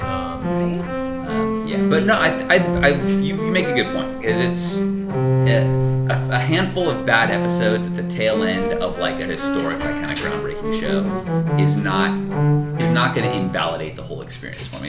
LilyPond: \new Staff \with { instrumentName = "double bass" } { \time 4/4 \tempo 4 = 141 c'4 f4 c'4 a4 | g4 c'4 f4 g4 | a8 b8 c'4 f4 g4 | c1 |
c'4 f2~ f8 a8 | ais4 c'4 cis'4 d'4 | gis4 a8 g8 fis8 e8 d4 | g4 d4 e4 b,4 | }